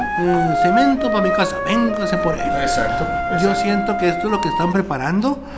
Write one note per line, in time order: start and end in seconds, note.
0.00 0.24 G#5
0.25 0.47 F#5
0.47 0.94 F5
0.96 1.42 D#5
1.42 1.88 C#5
1.88 2.35 D#5
2.37 4.26 F5
4.26 4.73 A#5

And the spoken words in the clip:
eh, cemento para mi casa. Véngase por él. Exacto. Yo siento que esto es lo que están preparando.